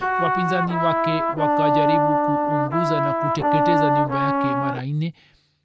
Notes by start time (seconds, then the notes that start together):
0.00 F#4
0.69 E4
1.37 D4
2.71 E4
3.41 D4
4.08 C#4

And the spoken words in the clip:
Wapinzani wake wakajaribu kuunguza na kuteketeza nyumba yake mara nne